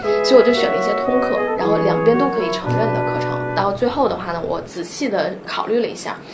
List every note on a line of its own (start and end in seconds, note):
0.00 0.53 G#3
0.00 0.55 G#4
0.00 0.53 B4
0.00 1.05 E5
0.53 1.06 A#3
0.53 1.34 F#4
0.53 1.33 C#5
1.05 1.61 B3
1.05 1.57 D#5
1.36 1.46 G#4
1.36 2.14 B4
1.46 1.60 A4
1.60 2.13 E3
1.60 2.12 G#4
1.60 2.63 C#5
2.12 2.65 F#3
2.12 2.39 F#4
2.12 2.61 A#4
2.39 2.62 E4
2.61 3.71 B2
2.61 3.68 D4
2.61 3.67 F#4
2.61 3.69 B4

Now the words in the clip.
所以我就选了一些通课，然后两边都可以承认的课程。然后最后的话呢，我仔细的考虑了一下，